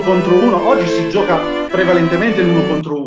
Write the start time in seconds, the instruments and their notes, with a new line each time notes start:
0.00 cello G3, viola G4, violin B4 E5
0.26 violin D5
0.56 cello A3, viola E4, violin A4 C5
1.11 cello B3, viola D4, violin G4 D5
1.41 violin F4
1.69 cello C4, viola C4, violin E4 E5
2.25 cello F#3, violin A4 D5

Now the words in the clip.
contro uno, oggi si gioca prevalentemente l'uno contro